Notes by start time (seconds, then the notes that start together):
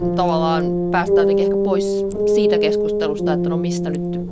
0.00 F3
1.05 G3
2.13 G#3
3.18 F3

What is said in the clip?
tavallaan päästä jotenkin ehkä pois siitä keskustelusta, että no mistä nyt